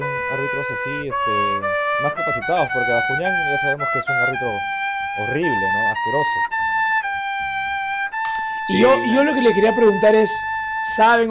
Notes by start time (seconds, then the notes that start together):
0.00 B4
1.10 C#5
1.61 D5
2.16 E5
2.41 F#5
2.55 G5
2.69 F#5
3.23 G5
3.78 E5
4.06 F5
4.32 G5
5.41 A5
5.94 A#5
6.51 A5
7.02 G5
8.11 A5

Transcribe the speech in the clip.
un árbitros así, este, más capacitados, porque Bascuñán ya sabemos que es un árbitro horrible, ¿no? Asqueroso. Y Sí, yo, y yo claro. lo que le quería preguntar es, ¿saben